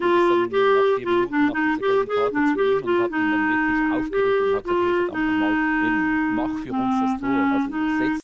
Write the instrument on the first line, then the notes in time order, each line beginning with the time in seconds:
clarinet
0.00 F4
0.50 G4
1.02 F4
1.29 D4
1.51 D#4
1.79 G4
2.07 G#4
2.31 D4
2.55 G4
2.83 F4
3.09 D#4
4.10 G4
4.64 F4
5.10 D#4
6.69 C4
7.18 C#4
7.69 D#4